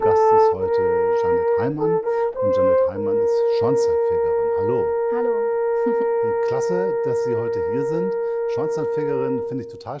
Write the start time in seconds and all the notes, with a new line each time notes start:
0.00 A4
0.59 A#4
1.78 A4
2.03 A#4
2.35 C5
2.94 A#4